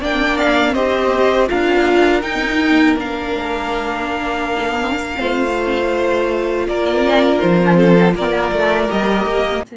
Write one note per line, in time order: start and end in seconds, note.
0.00 0.75 A#3
0.00 0.74 D4
0.00 0.74 D5
0.00 0.37 G5
0.37 0.73 F5
0.73 1.49 C4
0.73 1.47 G4
0.73 1.48 C5
0.73 1.48 D#5
1.47 2.22 D4
1.47 2.21 F4
1.47 5.18 A#4
1.47 2.21 F5
2.21 2.96 D#4
2.21 2.96 G5
2.96 5.18 A#3
2.96 5.19 D4
2.96 6.68 F5
5.18 6.67 A3
5.18 8.87 F4
5.18 6.66 C5
6.68 7.42 A#3
6.68 7.77 A#4
6.68 7.40 D5
7.40 8.14 F3
7.40 8.14 C5
7.77 8.14 A4
8.14 8.51 A#3
8.14 9.63 A#4
8.14 8.91 D5
8.52 8.89 A3
8.87 9.26 G3
8.87 9.62 G4
8.87 9.63 D#5
9.26 9.63 A#3